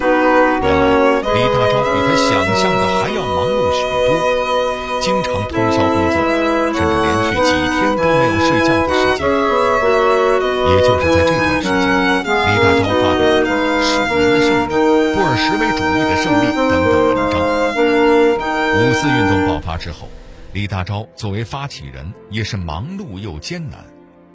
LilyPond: <<
  \new Staff \with { instrumentName = "violin" } { \time 4/4 \tempo 4 = 98 b'4 cis''4 dis''4 e''4~ | e''4 dis''2.~ | dis''4 e''2 fis''4~ | fis''4 gis''4. fis''8 e''4~ |
e''4 dis''4 gis''4 fis''4 | f''4 dis''4 f''2 | g''1 | f''2 g''2 | }
  \new Staff \with { instrumentName = "saxophone" } { \time 4/4 fis'2 b'2 | ais'4 b'2.~ | b'4 a'4 b'4 cis''4 | b'2. cis''4~ |
cis''4 b'2 ais'4 | gis'4 fis'4 b'4 ais'4~ | ais'2. c''4~ | c''4 ais'2. | }
  \new Staff \with { instrumentName = "clarinet" } { \time 4/4 dis'4 cis'4 gis'2 | fis'1~ | fis'4 e'2. | dis'4 e'4. fis'8 gis'4 |
fis'2 e'8 dis'8 cis'4 | b8 cis'8 dis'2 d'4 | dis'1~ | dis'4 d'4 dis'4 d'4 | }
  \new Staff \with { instrumentName = "bassoon" } { \time 4/4 b4 ais4 gis4 cis'4 | fis4 b2.~ | b4 c'4 gis4 a4 | b4 e4 e'8 dis'8 cis'8 b8 |
ais4 b4 e4 fis4 | gis8 ais8 b8 ais8 gis4 ais4 | dis2 dis'8 d'8 c'8 ais8 | gis4 ais4 dis2 | }
>>